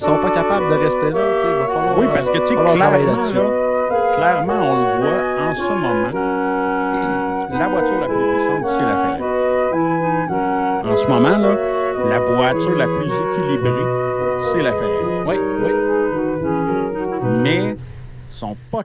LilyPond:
<<
  \new Staff \with { instrumentName = "flute" } { \time 4/4 \tempo 4 = 108 d''2 e''4 fis''8 e''8 | d''4 cis''4 dis''4 f''4 | fis''4 gis''2 fis''4~ | fis''2~ fis''8 gis''4 fis''8~ |
fis''8 dis''4 gis''4 fis''4 e''8~ | e''4. dis''4 cis''4.~ | cis''8 dis''2. cis''8 | b'2 ais'4 b'4 | }
  \new Staff \with { instrumentName = "saxophone" } { \time 4/4 a'4 b'4 cis''2 | b'4 ais'4 b'2 | cis''4 dis''4 cis''8 b'8 ais'4~ | ais'4. b'2 cis''8~ |
cis''8 b'2 ais'4 b'8~ | b'8 cis''4 b'2 ais'8~ | ais'8 b'2. ais'8~ | ais'8 gis'8 fis'8 gis'4 fis'4. | }
  \new Staff \with { instrumentName = "clarinet" } { \time 4/4 fis'2 g'4 fis'4~ | fis'2. gis'4 | fis'2 f'4 cis'4~ | cis'4. dis'4 e'4 cis'8~ |
cis'8 fis'4 e'8 dis'8 cis'4 gis'8~ | gis'8 fis'2 gis'4 fis'8~ | fis'2~ fis'8 gis'4 dis'8~ | dis'4. cis'4 dis'16 e'16 dis'4 | }
  \new Staff \with { instrumentName = "tuba" } { \time 4/4 d'4 b4 ais2 | b4 fis4 b4 ais8 gis8 | ais4 b4 cis'4 fis4~ | fis4. b8 ais8 gis4 ais8~ |
ais8 b4 e4 fis4 gis8~ | gis8 ais4 b4 e4 fis8~ | fis8 b,4 b8 ais8 gis8 f8 g8 | gis4 dis8 e8 fis4 b,4 | }
>>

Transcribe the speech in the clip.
sont pas capables de rester là. Il va falloir. Oui, parce que tu clairement, clairement, on le voit en ce moment, la voiture la plus puissante, c'est la Ferrari. En ce moment, là, la voiture la plus équilibrée, c'est la Ferrari. Oui, oui. Mais ils ne sont pas